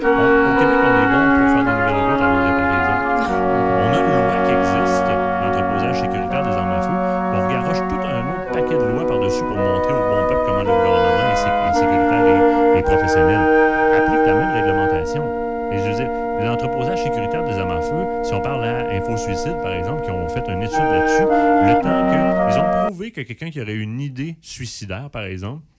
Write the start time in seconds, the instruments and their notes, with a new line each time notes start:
0.00 bassoon A#3, clarinet C#4, oboe F#4, flute A#4
0.53 bassoon B3
1.08 bassoon C#4, flute G#4
1.63 bassoon C#3, oboe F4
1.91 oboe D#4
2.19 oboe F4
2.73 clarinet B3
3.01 clarinet A#3
3.26 bassoon F#2, oboe C#4, flute F#4
6.25 bassoon F#3, oboe F#4, flute C#5
8.46 bassoon B2, clarinet D#4, flute B4
9.54 bassoon B3, flute D#5
10.63 bassoon A#3, oboe B4, flute F5
11.20 bassoon G#3
11.72 bassoon A#3, clarinet D4, oboe A#4
12.82 bassoon D#3, clarinet D#4, flute G5
14.97 bassoon A#3, clarinet D4, flute F5
20.70 bassoon D#3, clarinet D#4, flute G5
21.26 clarinet D4, flute F5
21.79 bassoon F#3, clarinet C4, flute D#5
22.35 clarinet A#3